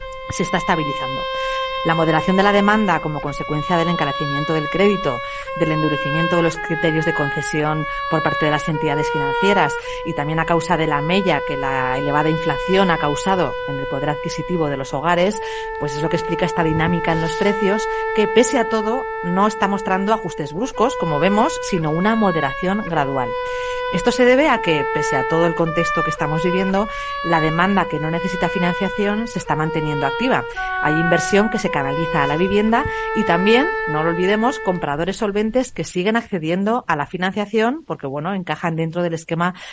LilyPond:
\new Staff \with { instrumentName = "oboe" } { \time 4/4 \tempo 4 = 55 c''2. cis''4~ | cis''4 c''4 gis'4 cis''4 | ais'4 b'2.~ | b'2 a'2~ |
a'2. b'4 | cis''4 b'4. a'4 d''8 | b'8 cis''4 b'4. ais'4 | fis'4 b'4 a'2 | }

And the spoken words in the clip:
se está estabilizando. La moderación de la demanda como consecuencia del encarecimiento del crédito, del endurecimiento de los criterios de concesión por parte de las entidades financieras y también a causa de la mella que la elevada inflación ha causado en el poder adquisitivo de los hogares, pues es lo que explica esta dinámica en los precios que pese a todo no está mostrando ajustes bruscos, como vemos, sino una moderación gradual. Esto se debe a que, pese a todo el contexto que estamos viviendo, la demanda que no necesita financiación se está manteniendo activa. Hay inversión que se canaliza a la vivienda y también, no lo olvidemos, compradores solventes que siguen accediendo a la financiación porque, bueno, encajan dentro del esquema